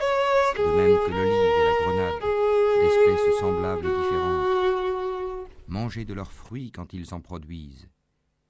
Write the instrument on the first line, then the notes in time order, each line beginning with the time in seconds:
violin
0.00 C#5
0.56 G#4
1.11 A#4
2.19 G#4
3.82 F#4